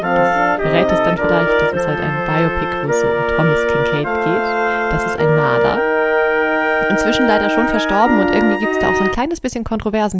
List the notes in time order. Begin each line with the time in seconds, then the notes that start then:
0.00 F3 C4 A4 F5
0.34 D4
0.57 C3 D#4 G4 D#5
0.88 A4
1.16 D3 F4 A#4 D5
1.43 D#3
1.71 F3 A4 C5
2.86 A#3 A#4 D5
4.03 A3 C5 F5
5.17 A#3 A#4 D5
5.72 D#3 D#4 G5
7.44 D#4
7.73 G#5
8.00 D4 F4 A#5
8.60 D#4 F#4 D#5